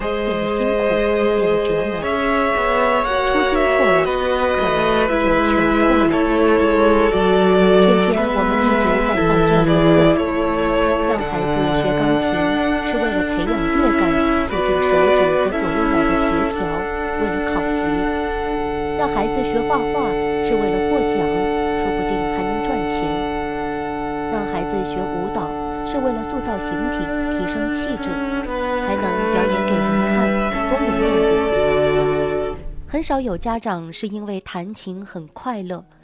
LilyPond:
<<
  \new Staff \with { instrumentName = "violin" } { \time 4/4 \tempo 4 = 59 dis''2 e''4 fis''8 e''8 | dis''4 e''4 cis''4 d''4 | e''4. d''8 cis''4 fis''4~ | fis''4~ fis''16 e''4 d''4 e''8.~ |
e''16 fis''2.~ fis''8.~ | fis''1~ | fis''1~ | fis''4 e''4. d''4. | }
  \new Staff \with { instrumentName = "violin" } { \time 4/4 c''2 cis''2 | b'2 a'2 | b'4 a'8 gis'8 a'2~ | a'2~ a'16 b'4 a'8.~ |
a'1~ | a'1~ | a'1 | b'2 a'2 | }
  \new Staff \with { instrumentName = "viola" } { \time 4/4 gis'2. fis'4~ | fis'4 e'2 fis'4 | b4 e'2 d'4~ | d'4~ d'16 e'4 fis'4 e'8.~ |
e'16 d'2.~ d'8.~ | d'1~ | d'1~ | d'2 cis'4 fis'4 | }
  \new Staff \with { instrumentName = "cello" } { \time 4/4 gis2 cis'8 b8 ais4 | b8 a8 gis4 a8 gis8 fis4 | gis4 e4 a4 d4 | d'4~ d'16 cis'4 b4 cis'8.~ |
cis'16 d'2 d4.~ d16~ | d1~ | d2 d'4. cis'8 | b8 a8 g4 a4 d4 | }
>>